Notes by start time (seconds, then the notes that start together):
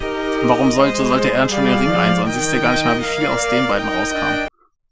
0.00 D#4 G4 A#4 D#5
0.75 G#3 G#4 C5
1.48 G3 D5 F5
1.87 F3
2.25 D#3 A#4 D#5 G5
2.99 A#3 F5
3.21 D5
3.73 D#4 D#5 G5
4.12 D4